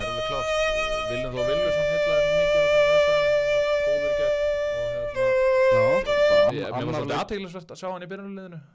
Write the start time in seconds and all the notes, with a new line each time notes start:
0.00 D#5
1.36 D5
5.14 C5
6.05 D5